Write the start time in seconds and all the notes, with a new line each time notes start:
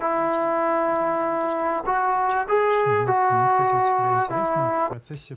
0.00 E4
1.86 F#4
2.48 G#4
3.07 F#4
4.29 E4